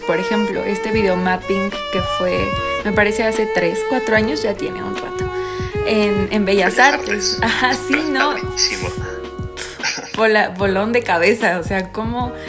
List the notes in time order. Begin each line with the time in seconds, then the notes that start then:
0.01 A#4
0.52 A4
1.41 C#5
1.71 D5
2.26 C#5
2.84 A4
4.57 F#4
5.71 G#4
6.29 F#4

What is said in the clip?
por ejemplo, este videomapping que fue, me parece hace 3, 4 años, ya tiene un rato, en, en Bellas, Artes. Ajá, sí, ¿no? Bolón de cabeza, o sea, cómo